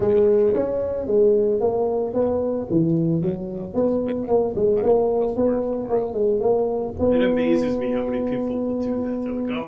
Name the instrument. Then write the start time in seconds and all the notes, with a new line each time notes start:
tuba
0.00 G#3
0.54 C#4
1.06 G#3
1.60 A#3
2.13 B3
2.70 E3
3.21 F#3
3.74 B3
4.27 A#3
4.55 G#3
4.82 A#3
5.35 B3
5.89 A#3
6.13 G#3
6.40 A#3
6.99 B3